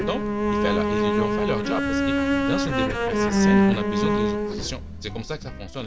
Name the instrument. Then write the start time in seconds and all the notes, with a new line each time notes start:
cello
0.00 G#3
1.64 C#4
2.69 C4
2.91 A#3
3.11 G#3
3.31 G3
3.74 G#3